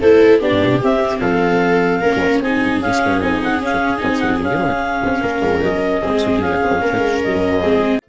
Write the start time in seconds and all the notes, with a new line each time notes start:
0.00 A3 E4 A4 C5
0.39 B3 D4 G4 D5
0.81 C4 E5
1.20 F3 A4 F5
2.01 A#3 C#4 A#4
2.41 C4 D#4 G#4 G#5
2.80 C#4 F5
3.20 C4 D#4 G#5
3.43 F#5
3.60 C#4 F5
3.97 C4 D#4 G#5
4.19 F#5
4.41 C#4 F5
5.04 C4
5.20 A#3 A#4
5.40 G#3
5.62 F#3 D#5
6.02 G#3 C4 G#4
6.40 C#4 F5
6.62 C4
6.81 A#3 A#4
6.98 G#3
7.23 F#3 D#5
7.60 G#3 C4 G#4